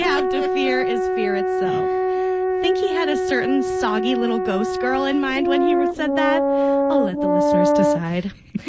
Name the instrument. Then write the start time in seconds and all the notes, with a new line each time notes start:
horn
0.00 F#4
5.35 F4
5.96 C#4
7.12 D4